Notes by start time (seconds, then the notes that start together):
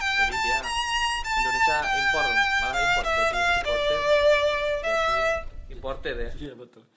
0.00 G5
0.31 A5
0.63 A#5
1.24 A5
1.82 G5
2.73 F5
3.04 E5
3.33 F5
3.64 D5
4.83 E5